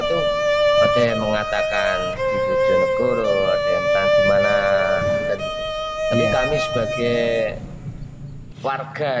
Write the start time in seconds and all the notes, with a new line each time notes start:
0.00 D5
1.08 D#5
2.17 C5
3.24 D5
5.38 D#5